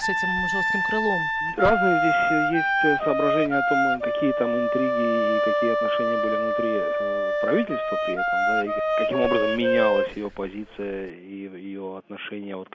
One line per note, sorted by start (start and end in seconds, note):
0.00 1.56 A5
1.56 2.52 F5
2.52 2.99 G5
2.99 3.47 D#5
3.49 3.97 F5
3.99 7.68 D5
7.68 8.15 D#5
8.15 8.63 F5
8.65 9.10 D#5
9.10 9.58 C#5
9.60 10.08 C5